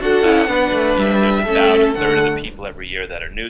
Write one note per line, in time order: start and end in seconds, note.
0.00 0.23 D4
0.00 0.24 F#4
0.00 0.49 A4
0.00 0.98 F#5
0.23 0.47 C#4
0.23 0.46 E4
0.46 0.71 B3
0.46 1.43 D4
0.46 1.42 B4
0.71 0.96 A3
0.97 1.45 G3
0.97 1.93 E5
1.42 1.93 A3
1.42 1.95 C#4
1.42 2.39 A4
1.93 2.44 D3
1.93 2.44 A3
1.93 2.42 F#5